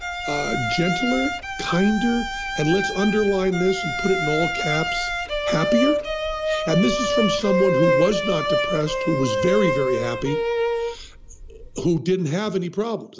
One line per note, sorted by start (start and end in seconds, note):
0.00 1.41 F5
1.42 3.51 G5
3.51 5.28 F5
5.29 5.99 D5
6.04 6.69 D#5
6.69 7.39 D5
7.42 8.10 C5
8.10 8.81 D5
8.85 10.24 C5
10.24 10.94 A#4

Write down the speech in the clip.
uh, gentler, kinder, and let's underline this and put it in all caps happier. And this is from someone who was not depressed, who was very, very happy, who didn't have any problems.